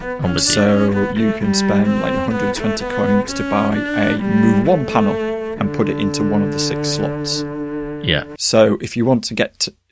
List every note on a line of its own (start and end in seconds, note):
0.00 0.22 B3
0.25 0.45 C#4
0.45 0.68 D4
0.68 0.92 C#4
0.92 1.16 B3
1.18 1.41 A3
1.42 1.85 G3
1.85 2.31 C4
2.31 2.54 B3
2.58 2.79 A3
2.79 3.26 B3
3.27 3.73 C#4
3.73 4.19 D4
4.19 4.66 G3
4.67 5.57 A3
5.57 8.36 D3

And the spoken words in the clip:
I'm with you. so you can spend like 120 coins to buy a move one panel and put it into one of the six slots. Yeah. So if you want to get to